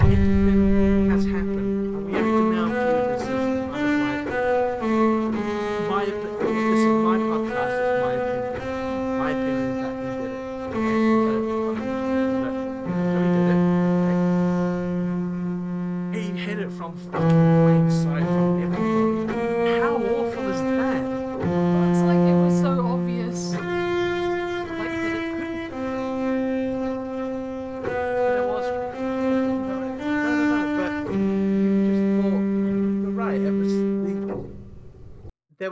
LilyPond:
\new Staff \with { instrumentName = "double bass" } { \time 4/4 \tempo 4 = 56 g2 a8 b8 c'8 d'8 | b8 a8 gis4 a4 b4 | c'2 a4 c'4 | f1 |
e4 f8 a8 ais4 c'4 | f2 f'4 e'4 | c'2 b4 c'4 | d'4 g2. | }